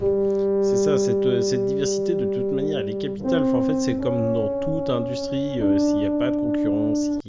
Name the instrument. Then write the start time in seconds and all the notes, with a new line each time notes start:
tuba
0.00 G3
3.23 C4
3.99 C#4
5.60 D4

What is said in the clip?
C'est ça, cette, euh, cette, diversité de toute manière, elle est capitale. En fait, c'est comme dans toute industrie, euh, s'il n'y a pas de concurrence,